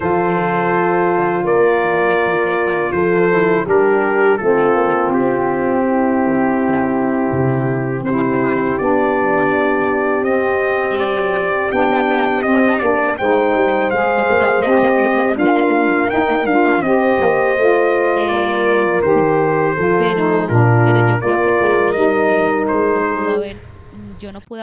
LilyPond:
<<
  \new Staff \with { instrumentName = "trumpet" } { \time 4/4 \tempo 4 = 82 c''2 d''2 | c''4 ais'4 a'4 g'4~ | g'2. c''4 | d''2 dis''4 d''4 |
g''4 dis''8 d''8 g''4 f''4 | dis''4 f''4 g''8 f''8 dis''4~ | dis''4 d''4 c''2 | ais'4 d''4 dis''4 c''4 | }
  \new Staff \with { instrumentName = "horn" } { \time 4/4 a'2 ais'2 | a'4 g'4 f'2 | e'2. g'4~ | g'1~ |
g'2 c''2~ | c''4 ais'2 c''4~ | c''4 ais'2 a'4 | f'4 ais'2~ ais'8 gis'8 | }
  \new Staff \with { instrumentName = "saxophone" } { \time 4/4 f'1~ | f'8 e'8 d'4 c'2~ | c'2. e'4 | d'2 c'2 |
d'4 c'8 d'8 dis'4 gis'4 | g'4 f'4 dis'8 f'8 g'4 | f'2 g'4 f'8 dis'8 | d'4 f'4 dis'2 | }
  \new Staff \with { instrumentName = "tuba" } { \time 4/4 f2 ais2 | f4 g4 a8 ais8 c'4~ | c'2 c4 c'4 | b2 c'2 |
b4 c'8 ais8 gis8 g8 gis8 ais8 | c'4 d'4 dis'8 d'8 c'8 ais8 | a4 ais4 dis4 f4 | ais,4 ais8 gis8 g4 gis4 | }
>>